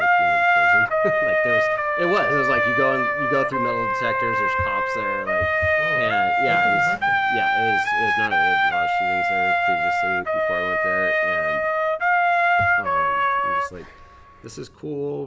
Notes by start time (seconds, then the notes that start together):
0.00 F5
0.90 D#5
1.76 D5
3.52 C5
5.26 D#5
6.09 F5
7.00 G5
7.85 G#5
8.30 G5
8.71 F5
10.25 D#5
12.00 F5
12.84 C#5